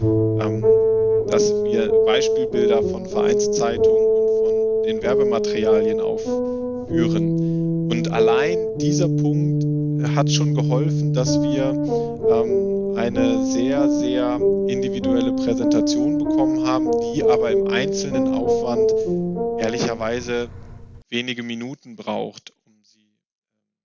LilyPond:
\new Staff \with { instrumentName = "tuba" } { \time 4/4 \tempo 4 = 96 a,4 a4 gis4 a4 | gis8 fis8 gis4 a2 | gis4 a4 b4 e4~ | e4 a4 d2~ |
d2 d'4 ais8 a8 | g4 c'4 d'4 g4 | c'4 d'4 dis'4 ais8 a8 | g4 c'8 ais8 a8 f8 ais4 | }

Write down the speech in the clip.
Ähm, dass wir Beispielbilder von Vereinszeitungen und von den Werbematerialien aufführen. Und allein dieser Punkt hat schon geholfen, dass wir ähm, eine sehr, sehr individuelle Präsentation bekommen haben, die aber im einzelnen Aufwand ehrlicherweise wenige Minuten braucht, um sie ähm,